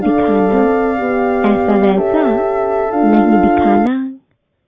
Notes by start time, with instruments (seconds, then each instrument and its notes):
0.00 tuba D4, horn A4 D5, flute F5
0.51 tuba C4
0.97 tuba B3, horn G4
1.95 tuba C#4, horn A4, flute E5
2.91 tuba D4, horn F4, flute F5